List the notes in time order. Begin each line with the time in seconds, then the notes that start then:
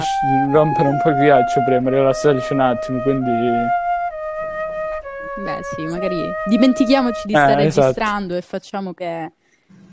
0.00 G5
0.46 G#5
0.90 F5
1.83 D#5
3.19 F5
4.10 D#5
5.02 C#5
5.93 D#5